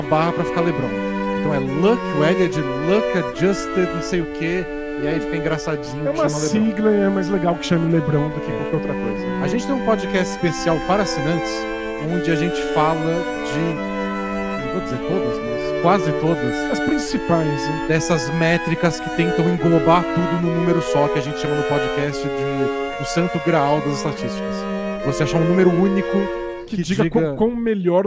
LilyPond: <<
  \new Staff \with { instrumentName = "violin" } { \time 4/4 \tempo 4 = 72 b'2 cis''4 d''4 | e''4 fis''2.~ | fis''2.~ fis''8 g''8~ | g''2~ g''8 fis''4.~ |
fis''8 e''4. d''4. fis''8~ | fis''8 a''4 gis''4 fis''4 e''8~ | e''8 dis''4 fis''4 f''4.~ | f''4 dis''4.~ dis''16 cis''4~ cis''16 | }
  \new Staff \with { instrumentName = "violin" } { \time 4/4 fis'4 b'4 ais'4 b'4 | a'1~ | a'4. b'2~ b'8~ | b'8 c''2 a'4 b'8~ |
b'4. a'2~ a'8~ | a'4. b'4. a'8 gis'8 | ais'8 b'4 dis''4 cis''4.~ | cis''2 c''4 ais'4 | }
  \new Staff \with { instrumentName = "viola" } { \time 4/4 d'2 fis'2 | e'4 d'2.~ | d'1~ | d'8 e'2 d'4.~ |
d'4. cis'4 fis'4 d'8~ | d'8 e'2 dis'4 e'8~ | e'8 fis'8 gis'8 a'4 gis'4 ais'8~ | ais'2 f'2 | }
  \new Staff \with { instrumentName = "cello" } { \time 4/4 b4 g4 fis4 b4 | cis'4 d'2 d4 | d'4 cis'8 b8 a8 g8 fis8 g8~ | g8 c'8 b8 a4 d'8 cis'8 b8 |
a8 g4 a4 d4 d'8~ | d'8 cis'4 b2 cis'8~ | cis'8 b4 c'4 cis'4 ais8~ | ais8 gis8 g4 a4 ais4 | }
>>